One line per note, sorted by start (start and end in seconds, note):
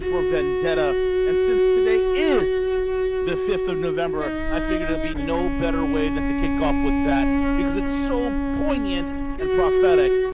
0.01 4.19 F#4
4.19 5.13 D#4
5.16 9.38 C#4
9.38 10.32 F#4